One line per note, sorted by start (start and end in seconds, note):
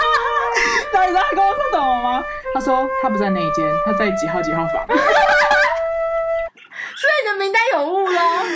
0.00 0.80 A#4
0.80 2.43 D5
2.44 3.25 C5
3.25 4.04 D5
4.04 4.85 E5
4.88 5.67 D5
5.67 6.48 E5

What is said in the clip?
那你知道他跟我说什么吗？他说他不在那一间，他在几号几号房。所以你的名单有误喽？